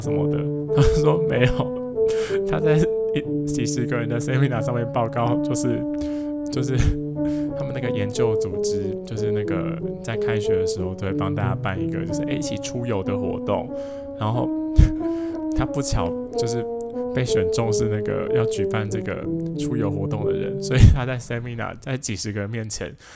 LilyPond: \new Staff \with { instrumentName = "tuba" } { \time 4/4 \tempo 4 = 92 d4 a4 b4 a8 g8 | a4 d2 cis'4 | d'2 d4 d'8 cis'8 | b8 a8 gis8 fis8 gis8 e8 fis8 gis8 |
a8 fis8 d8 b,8 e8 d'8 cis'4 | b4 cis'4 dis'4 e'8 dis'8 | cis'8 b8 ais4 b8 a8 gis4 | a8 g8 fis8 e8 d4 g4 | }